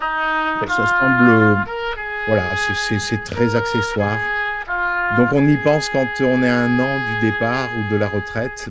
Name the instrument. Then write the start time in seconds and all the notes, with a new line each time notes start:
oboe
0.00 D#4
0.68 F4
1.66 A#4
1.96 G#4
3.35 A#4
3.98 G#4
4.66 F4
5.35 G#4